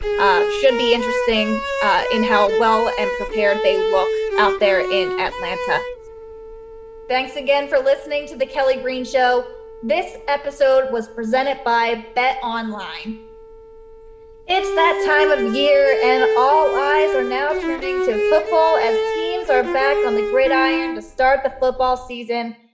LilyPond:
\new Staff \with { instrumentName = "violin" } { \time 4/4 \tempo 4 = 91 gis'4 ais'8 b'8 cis''4 b'8. a'16 | b'4 a'4. g'8 fis'4 | b'4 a'2.~ | a'1~ |
a'1~ | a'2 g'2 | a'4 g'4. fis'16 e'16 fis'8 gis'8 | a'4. gis'16 f'16 gis'4 e'4 | }